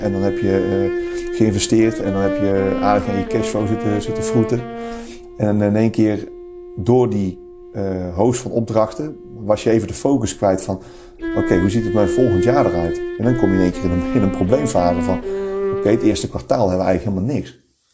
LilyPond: \new Staff \with { instrumentName = "viola" } { \time 4/4 \tempo 4 = 118 f'2.~ f'8 dis'8 | d'4 c'4 ais8 a8 ais4 | a4 ais4 f'2~ | f'1~ |
f'1~ | f'2 e'4 f'4~ | f'2 e'4 c'4~ | c'8 a8 b4 g2 | }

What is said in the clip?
En dan heb je geïnvesteerd. En dan heb je aardig aan je cashflow zitten, zitten vroeten. En in één keer, door die uh, host van opdrachten, was je even de focus kwijt van, oké, hoe ziet het mijn volgend jaar eruit? En dan kom je in één keer in een, in een probleemfase van, oké, het eerste kwartaal hebben we eigenlijk helemaal niks.